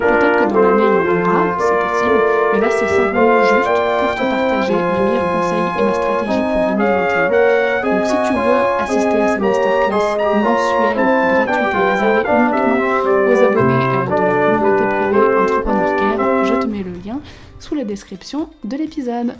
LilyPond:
<<
  \new Staff \with { instrumentName = "trumpet" } { \time 4/4 \tempo 4 = 115 ais'4 c''2 d''4~ | d''4 e''4 f''4 g''4~ | g''4 gis''2.~ | gis''4 f''4 fis''4 gis''4~ |
gis''2 ais''4 c'''8 ais''8~ | ais''4 a''4 g''4. f''8 | e''4 d''4 c''4 d''4 | b'4 c''4 d''4 e''4 | }
  \new Staff \with { instrumentName = "horn" } { \time 4/4 f'4. g'8 a'4 ais'4~ | ais'2 c''4 d''4 | c''2. cis''4 | dis''4 cis''2 dis''4 |
cis''4 dis''4 cis''4 dis''4 | cis''4 c''4 d''8 b'8 c''8 d''8 | g'2. a'4 | g'4. fis'8 g'2 | }
  \new Staff \with { instrumentName = "trombone" } { \time 4/4 d'4 c'4 f'2~ | f'4 g'4 f'2 | e'4 f'2. | dis'4 gis'4 ais'4 gis'8 fis'8 |
f'4 gis'4 g'4 gis'8 g'8 | f'4 e'4 d'16 g'16 f'8 e'8 d'8~ | d'8 c'4 b8 e'4 d'4~ | d'4 c'4 d'4 c'4 | }
  \new Staff \with { instrumentName = "tuba" } { \time 4/4 ais4 a4 f4 ais4 | a4. g8 a4 ais4 | c'4 f8 g8 f4 ais4 | c'4 cis'4 ais4 c'4 |
cis'4 c'4 ais4 gis4 | ais4 c'4 b8 g8 a8 b8 | c'4 g4 c4 fis4 | g4 a4 b4 c'4 | }
>>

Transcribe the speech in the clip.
Peut-être que dans l'année il y en aura, c'est possible, mais là c'est simplement juste pour te partager mes meilleurs conseils et ma stratégie pour 2021. Donc si tu veux assister à ces masterclass mensuelles, gratuites et réservées uniquement aux abonnés euh, de la communauté privée Entrepreneur Care, je te mets le lien sous la description de l'épisode.